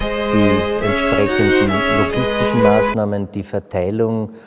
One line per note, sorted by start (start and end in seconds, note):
0.00 0.85 G#3
0.00 1.26 G#4
0.00 0.84 C5
0.00 0.81 D#5
0.81 1.26 C#4
0.81 1.47 C#5
0.81 1.23 E5
1.26 1.68 D#4
1.26 1.68 F#4
1.26 1.67 F#5
1.48 1.69 C5
1.67 2.11 C#4
1.67 2.94 G#4
1.67 2.13 C#5
1.67 2.09 E5
2.10 2.94 G#3
2.10 2.94 B4
2.10 2.52 D#5
2.57 2.94 B4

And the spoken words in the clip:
die entsprechenden logistischen Maßnahmen, die Verteilung